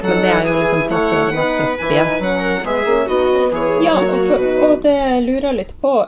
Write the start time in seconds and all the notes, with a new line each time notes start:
0.00 F#3 D#4 A4 F#5
0.43 E3 E4 G#4 G#5
0.88 A3 C#5 F#5
1.31 B3 D#4 B4
1.77 E3 E4 G#5
2.00 D#4
2.18 F#3 C#4 F#5
2.39 A#4
2.63 G#3 B3 G#4 E5
2.85 A#3 C#4
3.05 B3 D#4 F#4 D#5
3.30 C#4
3.38 B3
3.51 E3 G#4 C#5
3.75 A#3
3.81 G#3
3.92 F#3 A#3 F#4
4.35 B2 D#4 B4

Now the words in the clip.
Men det er jo liksom plassering av stropp igjen. Ja, og, for, og det jeg lurer litt på,